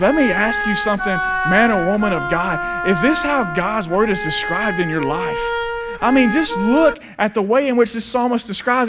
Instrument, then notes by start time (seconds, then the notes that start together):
oboe
0.00 G#4
0.98 F#4
1.99 F4
3.98 G#4
4.97 A#4
6.00 G#4
6.48 A#4